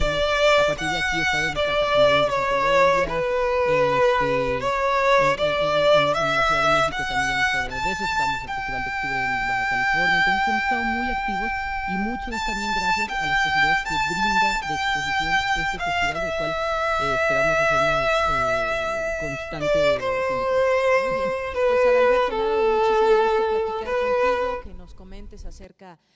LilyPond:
\new Staff \with { instrumentName = "violin" } { \time 4/4 \tempo 4 = 78 d''4 fis''4 d''4 cis''4 | b'2 cis''4 d''4 | e''4 fis''4 a''4 g''4~ | g''1 |
a''4 g''4 a''4 g''4~ | g''8 f''8 e''2.~ | e''4. d''8 c''2 | b'4 a'2 b'4 | }